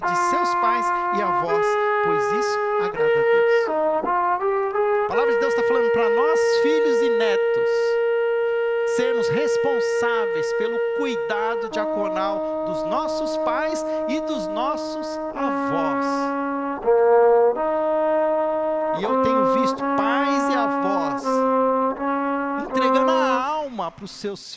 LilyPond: \new Staff \with { instrumentName = "trombone" } { \time 4/4 \tempo 4 = 82 f'2 gis'2 | ais'4 dis'8 f'8 g'8 gis'8 ais'4~ | ais'1~ | ais'1 |
dis'1~ | dis'4 cis'2 ais4 | dis'2 c'4 cis'4~ | cis'4 c'4 cis'4 c'4 | }